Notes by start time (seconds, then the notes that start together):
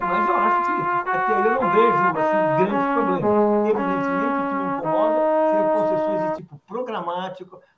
0.00 F4
1.06 F#4
1.61 F4
2.15 D#4
2.68 C#4
3.20 G#3
3.77 C#4
4.83 D#4